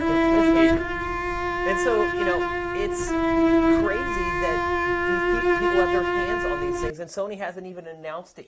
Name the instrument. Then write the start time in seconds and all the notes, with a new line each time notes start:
cello
0.00 E4
0.77 F4
3.07 E4
3.84 F4